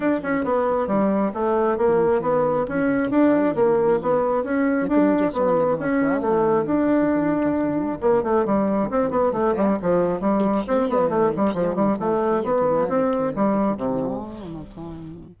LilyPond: \new Staff \with { instrumentName = "bassoon" } { \time 4/4 \tempo 4 = 135 d'8 cis'8 b4 g4 a4 | ais4 b4 cis'4 d'4 | ais4 b4 cis'4 d'4 | b4 cis'4 a4 d'4~ |
d'2 ais8 a8 g4 | c'8 b8 a8 g8 f4 g4 | c'8 b8 a8 g8 f8 g8 a4 | b4 c'4 g4 c4 | }